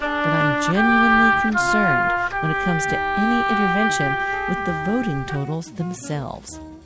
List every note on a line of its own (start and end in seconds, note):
0.00 0.74 D4
0.75 1.52 G4
1.53 2.30 F4
2.30 5.38 G4